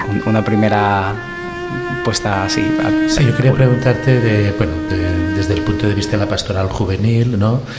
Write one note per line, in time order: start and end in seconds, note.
0.00 1.14 G4
1.14 2.30 F4
2.32 3.18 D#4
3.19 3.44 D4
3.44 6.32 D#4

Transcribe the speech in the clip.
una primera puesta así. sí, yo quería preguntarte de, bueno, desde el punto de vista de la pastoral juvenil, ¿no?